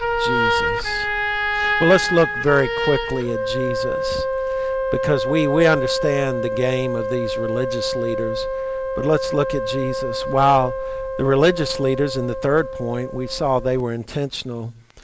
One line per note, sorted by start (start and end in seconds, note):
0.00 0.81 A#4
0.84 2.46 G#4
2.46 3.24 A#4
3.24 13.78 C5